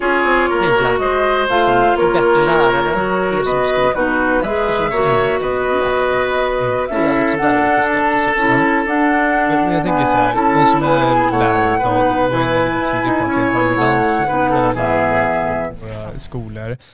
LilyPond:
<<
  \new Staff \with { instrumentName = "flute" } { \time 4/4 \tempo 4 = 122 cis''2 dis''4 f''4 | cis''2. dis''4 | b'4 e''2 dis''4~ | dis''2 e''4 fis''4 |
a''2 fis''2 | gis''4 a''4 gis''4 fis''4~ | fis''4 gis''2. | fis''2 e''2 | }
  \new Staff \with { instrumentName = "oboe" } { \time 4/4 gis'4 ais'4 c''2 | ais'2. b'4 | fis'4 b'4 cis''4 b'4~ | b'2 a'2~ |
a'1 | b'4 a'4 b'8 gis'8 cis''4 | b'2. cis''4~ | cis''4 b'8 a'8 gis'2 | }
  \new Staff \with { instrumentName = "clarinet" } { \time 4/4 f'4. fis'4. f'4~ | f'2 fis'2 | dis'4 gis'4 fis'2~ | fis'2 e'4 d'4~ |
d'4 e'4 d'2 | b4 e'2. | dis'4 e'2.~ | e'4 dis'4 b2 | }
  \new Staff \with { instrumentName = "bassoon" } { \time 4/4 cis'8 c'8 ais4 gis4 a4 | ais2 fis4 b4 | b,4 gis4 ais4 b4~ | b2 cis'4 d'4~ |
d'4 cis'4 d'2~ | d'4 cis'4 b4 a4 | b4 e4 e'8 dis'8 cis'8 b8 | a4 b4 e2 | }
>>